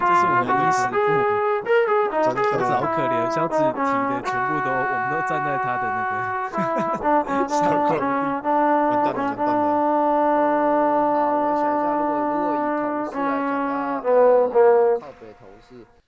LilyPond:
\new Staff \with { instrumentName = "trombone" } { \time 4/4 \tempo 4 = 128 f'4 fis'4 gis'4. ais'8 | gis'8 dis'8 gis'8 fis'8 e'4. dis'8 | cis'4 fis'2.~ | fis'2 e'4 d'8 cis'8 |
d'4 cis'4 d'4. cis'8 | d'1~ | d'1 | cis'2 b4 ais4 | }